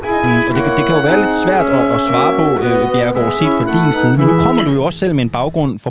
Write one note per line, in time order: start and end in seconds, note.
0.00 1.03 E4
0.00 0.11 E4
0.00 0.52 G#4
0.00 0.54 G#5
0.11 0.24 D#4
0.26 0.52 E4
0.54 1.03 A#3
0.54 1.03 C#5
0.54 1.58 F#5
1.03 1.55 C4
1.03 1.55 D#4
1.03 2.08 G#4
1.55 2.59 C#4
1.55 2.05 C#4
1.55 2.60 E5
2.05 2.57 A#3
2.05 3.14 F#4
2.60 3.39 B3
2.60 3.13 B3
2.60 3.12 D#5
3.14 3.38 G#3
3.14 3.67 G#4
3.14 3.66 E5
3.38 3.64 C#4
3.38 3.91 E4
3.66 3.91 A3
3.66 4.16 A4
3.66 4.18 F#5
3.91 4.17 B3
3.91 4.17 D#4
4.16 4.69 E3
4.16 4.69 E4
4.16 4.68 G#4
4.16 4.70 E5